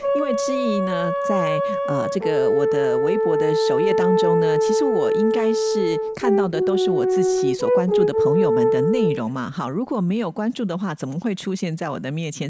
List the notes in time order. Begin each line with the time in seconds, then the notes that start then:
0.00 C#5
2.21 A4
6.21 G4
6.53 F#4
7.59 B4
7.88 G#4
8.12 A4